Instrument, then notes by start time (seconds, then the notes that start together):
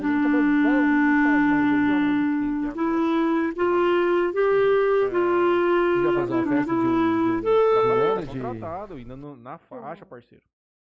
clarinet
0.00 D4
2.74 E4
3.56 F4
4.33 G4
5.11 F4
6.28 E4
6.45 D4
6.66 E4
7.42 A4